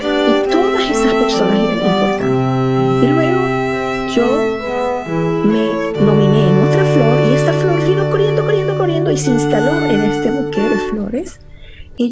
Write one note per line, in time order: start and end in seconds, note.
0.00 0.45 B3
0.00 0.44 D4
0.00 0.87 G4
0.00 0.44 D5
0.45 0.89 C4
0.45 1.77 C4
0.45 1.32 E5
0.87 1.34 A3
0.87 1.75 A4
1.32 1.77 F3
1.32 2.20 D5
1.77 2.20 G3
1.77 2.20 B3
1.77 4.18 G4
2.20 3.72 C3
2.20 4.60 C4
2.20 5.49 E5
3.72 4.16 C4
4.18 4.63 A3
4.18 4.59 A4
4.59 5.06 G#3
4.59 5.06 B3
4.59 5.03 B4
5.03 5.50 E3
5.03 5.94 E4
5.03 5.47 G#4
5.50 5.95 A3
5.50 8.78 A4
5.50 5.94 C#5
5.94 10.54 D3
5.94 9.22 F#4
5.94 9.21 D5
8.79 9.22 F#4
9.21 10.52 D4
9.21 10.97 A4
9.21 10.52 F#5
10.52 10.98 D4
10.52 10.96 F#4
10.52 10.96 A5